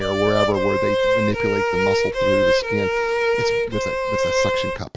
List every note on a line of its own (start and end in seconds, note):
0.00 0.53 D5
0.53 1.32 C5
1.32 2.12 A#4
2.13 2.61 C5
2.61 3.68 A#4
3.71 4.77 C5